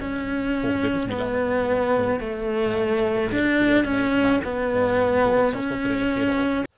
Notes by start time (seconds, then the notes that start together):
0.00 C#4
1.09 B3
2.19 A3
3.31 D4
3.84 C#4
4.43 B3
5.53 C#4